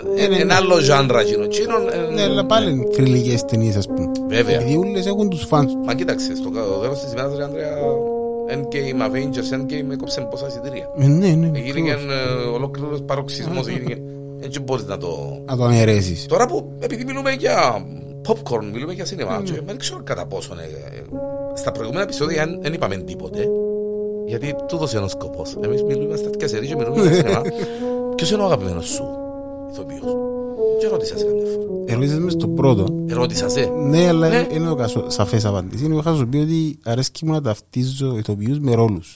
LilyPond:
\new Staff \with { instrumentName = "tuba" } { \time 4/4 \tempo 4 = 54 g4 gis8 ais8 c'8 gis8 cis'8 c'8 | ais4 c'4 cis'4 ais4 | c'4 cis'2 cis4~ | cis1~ |
cis2. cis'4 | fis4 gis4 cis'4 gis4 | ais4 b4 cis'4 b8 a8 | gis8 fis8 e4 b2 | }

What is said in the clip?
Ε, ναι, ένα ναι. άλλο genre εκείνο. Εκείνο, ε, Ναι, αλλά πάλι είναι θρηλυκές ταινίες ας πούμε. Βέβαια. Επειδή όλες έχουν τους φανς. Μα κοίταξε, στο τέλος της ημέρας, ρε Ανδρέα, Endgame, Avengers, Endgame, έκοψε πόσα εισιτήρια. Ε, Ναι, ναι. Έγινε ακριβώς. ε, ολόκληρος παροξισμός. έγινε- Έτσι μπορείς να το... Να το αναιρέσεις. Τώρα που, επειδή μιλούμε για popcorn, μιλούμε για Ναι. σινεμά, και δεν ξέρω κατά πόσο ε, ε, στα προηγούμενα επεισόδια δεν- δεν είπαμε τίποτε. Γιατί τούτος είναι ο σκοπός. Εμείς μιλούμε, είμαστε τκασεροί και μιλούμε για σινεμά. Ποιος είναι ο αγαπημένος σου ηθοποιός; Και ρώτησα σε καμιά φορά. Ερώτησες μες στο πρώτο. Ερώτησα σε. Ναι, αλλά Ναι. είναι το κασο- σαφές απάντηση. Είναι είχα σου πει ότι αρέσκει μου να ταυτίζω ηθοποιούς με ρόλους.